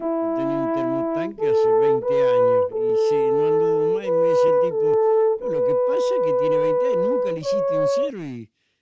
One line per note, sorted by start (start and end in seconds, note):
0.00 1.33 E4
1.38 2.01 A4
2.01 2.69 B4
2.71 4.03 A4
4.03 4.70 B4
4.70 5.37 A4
5.41 7.42 B4
7.42 8.09 C#5